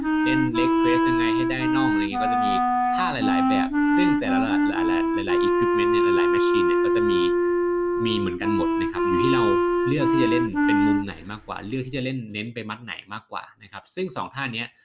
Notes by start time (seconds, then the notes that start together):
0.00 D#4
0.51 E4
1.56 D#4
2.10 B3
3.17 C4
3.69 D4
4.22 C4
4.46 D4
4.72 E4
5.25 F4
8.39 E4
8.94 F4
9.95 E4
10.51 D4